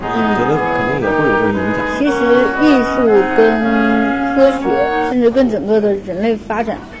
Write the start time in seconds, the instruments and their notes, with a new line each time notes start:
0.00 bassoon G#3, clarinet B3, oboe D#4, flute G#4
0.52 bassoon E3, oboe G#4
1.00 bassoon D#3, clarinet D#4, oboe G4, flute A#4
1.52 bassoon G#3, oboe G#4, flute B4
2.03 bassoon A#3, clarinet C#4, oboe F#4, flute C#5
2.55 bassoon B3, clarinet B3, flute D#5
2.81 clarinet C#4
3.06 bassoon C4, clarinet D#4, oboe G#4, flute F#5
3.58 bassoon C#4, clarinet C#4, flute F5
4.36 bassoon C4
4.60 bassoon A#3, oboe C#5, flute F#5
4.87 clarinet D#4